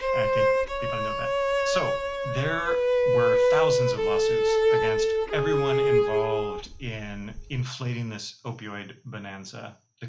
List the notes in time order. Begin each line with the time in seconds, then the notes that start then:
0.00 C5
0.67 C#5
2.65 B4
3.96 A4
5.28 G#4